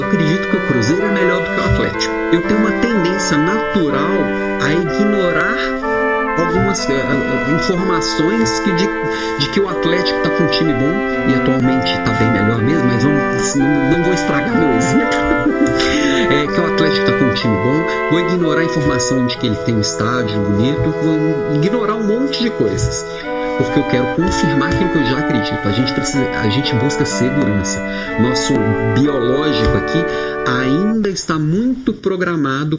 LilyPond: <<
  \new Staff \with { instrumentName = "trumpet" } { \time 4/4 \tempo 4 = 62 d''4 e''4 c''2 | b'4 e''4 d''8 c''16 f''16 e''4 | c''2 d''4 e''4 | f''4 d''4 g''4 f''4 |
e''4 d''4 e''4 dis''4 | e''1 | fis''8 g''8 a''4 fis''2 | e''2 d''2 | }
  \new Staff \with { instrumentName = "trumpet" } { \time 4/4 b'2~ b'8 a'16 g'16 a'4 | g'2 a'4 b'4 | a'2 g'2 | a'4 g'4 b'4 a'4 |
g'8 a'8 b'4 c''4 b'4~ | b'1~ | b'4 a'2 b'4~ | b'4 a'8 g'8 fis'2 | }
  \new Staff \with { instrumentName = "viola" } { \time 4/4 g'2 e'4 d'4~ | d'4 c'2 b4 | e'2 d'4 c'8 b8 | c'4 b4 e'8 d'8 c'8 d'8 |
e'8 f'8 g'4 fis'2 | gis'1 | d'4 e'4 d'2~ | d'4 cis'4 a2 | }
  \new Staff \with { instrumentName = "bassoon" } { \time 4/4 g8 fis8 e8 g8 a8 g8 fis8 d8 | g4 c'4 a4 gis4 | a2 b4 c'4 | f4 g4 e4 a8 b8 |
c'4 g4 a4 b4 | e1 | b4 cis'4 d'8 cis'8 b8 a8 | g4 a4 d2 | }
>>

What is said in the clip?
acredito que o Cruzeiro é melhor do que o Atlético. Eu tenho uma tendência natural a ignorar algumas uh, informações que de, de que o Atlético está com um time bom e atualmente está bem melhor mesmo, mas vamos, não, não vou estragar meu exemplo. é que o Atlético está com um time bom, vou ignorar a informação de que ele tem um estádio bonito, vou ignorar um monte de coisas porque eu quero confirmar aquilo que eu já acredito. A gente precisa, a gente busca segurança. Nosso biológico aqui ainda está muito programado